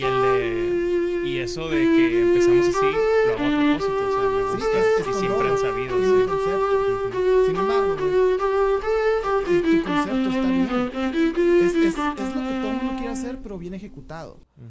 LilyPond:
\new Staff \with { instrumentName = "viola" } { \time 4/4 \tempo 4 = 143 g'4 f'2. | e'4 f'4. g'8 a'4 | d'4 g'2 a'4 | g'2 fis'4 g'4~ |
g'4 fis'4 g'4 fis'4 | g'4 a'4 g'8 f'8 e'8 d'8 | c'4. b8 c'8 e'8 f'4 | e'8 d'8 c'2. | }